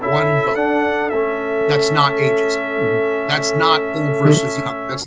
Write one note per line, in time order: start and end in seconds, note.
0.00 0.55 C#4
0.00 0.55 E4
0.00 5.04 A4
0.00 0.55 E5
0.55 1.11 D4
0.55 1.09 F#5
1.09 5.03 A3
1.09 5.04 C#4
1.09 5.02 E5